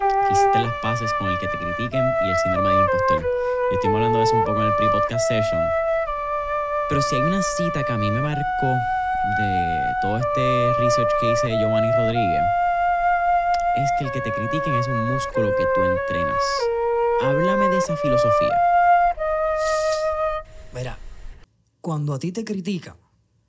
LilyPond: \new Staff \with { instrumentName = "flute" } { \time 4/4 \tempo 4 = 94 g'4 d''2 e''4 | d''8 c''8 b'4 a'4 d''4 | e''4. d''2~ d''8~ | d''4 fis''2. |
d''2 e''4 f''4~ | f''2 cis''2 | c''4 cis''4 ais'4 c''4 | d''4 f''4 dis''2 | }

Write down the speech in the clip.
que hiciste las paces con el que te critiquen y el síndrome del impostor. Y estuvimos hablando de eso un poco en el pre-podcast session. Pero si hay una cita que a mí me marcó de todo este research que hice Giovanni Rodríguez, es que el que te critiquen es un músculo que tú entrenas. Háblame de esa filosofía. Mira, cuando a ti te critican,